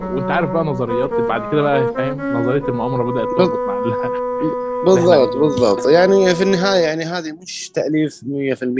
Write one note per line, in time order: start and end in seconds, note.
0.00 0.85 F#3
0.86 1.08 B3
1.09 1.31 A#3
1.31 1.71 G#3
1.71 1.92 A#3
1.94 2.15 C4
2.16 2.59 C#4
2.60 6.90 B3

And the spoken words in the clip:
وأنت عارف بقى نظريات بعد كده بقى فاهم؟ نظرية المؤامرة بدأت تربط مع ال... بالضبط بالضبط. يعني في النهاية يعني هذه مش تأليف 100%